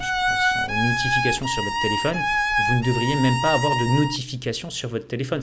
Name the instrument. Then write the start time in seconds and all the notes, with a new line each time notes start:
violin
0.00 F#5
0.68 G#5
1.42 A#5
2.13 G#5
2.82 A#5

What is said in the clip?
Je pense aux notifications sur votre téléphone, vous ne devriez même pas avoir de notifications sur votre téléphone.